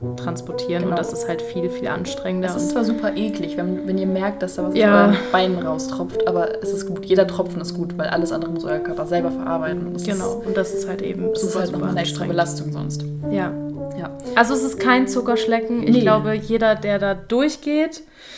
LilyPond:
\new Staff \with { instrumentName = "tuba" } { \time 4/4 \tempo 4 = 118 b,4 b4 ais4 b4 | cis'4 d'2. | cis'4 d'4 b4 c'4 | a4 g4 f2 |
e'4 f'4 c'4 f4 | ais8 a8 g4 a4 d4~ | d2 d'4 cis'4 | b8 a8 g4 a4 d4 | }